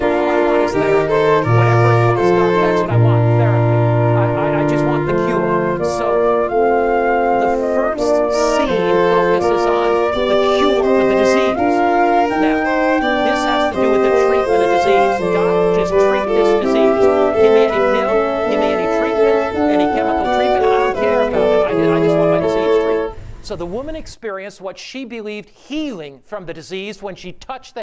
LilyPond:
<<
  \new Staff \with { instrumentName = "flute" } { \time 4/4 \tempo 4 = 83 ais'4. c''8 d''4 c''4 | ais'2. c''4 | d''4 f''4. dis''8 d''4 | c''4 d''2 dis''4 |
f''4 g''2 dis''4 | f''4 d''2 e''4~ | e''2. fis''4~ | fis''4 e''8 d''8 cis''8 d''8 cis''4 | }
  \new Staff \with { instrumentName = "violin" } { \time 4/4 f'4 g'8 a'8 ais'4 a'4 | f'1~ | f'2.~ f'8 ais'8 | a'4 ais'4 d''4 c''4 |
ais'4. c''8 d''4 c''4~ | c''2 b'8 a'8 g'4 | a'8 b'8 a'2. | d''8 cis''8 b'8 a'8 gis'4 a'4 | }
  \new Staff \with { instrumentName = "horn" } { \time 4/4 d'4 dis'4 f'4. dis'8 | d'2. a4 | ais4 c'2 d'8 dis'8 | f'2 g'2 |
f'4 dis'4 d'4 g'4 | f'8 g'8 a'4 g'8 f'8 e'8 d'8 | c'8 b8 cis'8 d'8 e'8 cis'8 d'8 e'8 | fis'4 b4 e'2 | }
  \new Staff \with { instrumentName = "tuba" } { \time 4/4 ais4 dis4 ais,4 f4 | ais,2 d4 f4 | ais4 a2 ais4 | f4 ais4 b4 c'4 |
d'4 dis'4 b4 c'8 ais8 | a8 g8 f4 g4 c'8 b8 | a8 g8 a8 b8 cis'8 a8 d'8 cis'8 | b8 a8 gis8 fis8 e4 a4 | }
>>